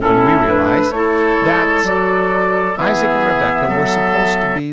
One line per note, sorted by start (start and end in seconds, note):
0.00 0.90 A2
0.00 0.44 C#4
0.00 0.94 E4
0.00 0.47 A4
0.45 0.91 D4
0.45 0.91 B4
0.90 1.37 A3
0.90 1.85 E4
0.90 2.79 A4
0.90 1.83 C#5
1.40 1.83 G#3
1.83 2.75 F#3
1.83 2.76 F#4
1.83 2.76 D5
2.76 3.67 E3
2.76 4.60 B3
2.76 3.68 G#4
2.76 4.60 E5
3.67 4.59 F#3
3.67 4.60 A4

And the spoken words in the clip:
when we realize, that Isaac and Rebekah were supposed to be